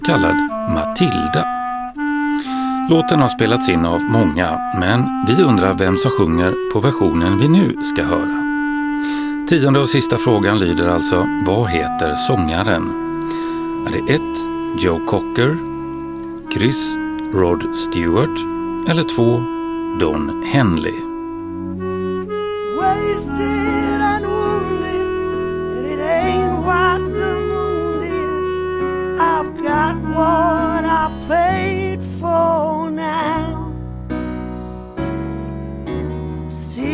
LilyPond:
\new Staff \with { instrumentName = "clarinet" } { \time 4/4 \tempo 4 = 62 d'8 a8 b4 d'8 c'8 b8 c'8 | d'8 b8 c'4 g'8 fis'8 e'4 | d'2 e'4 d'4 | b4 e'2.~ |
e'4 dis'4 e'2~ | e'2~ e'8 fis'8 gis'4 | cis'4 fis'2 b8 fis'8 | gis'4 fis'4. e'8 dis'4 | }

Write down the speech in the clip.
kallad Matilda. Låten har spelats in av många, men vi undrar vem som sjunger på versionen vi nu ska höra. Tionde och sista frågan lyder alltså, vad heter sångaren? Är det 1. Joe Cocker, kryss Rod Stewart eller 2. Don Henley? Wasted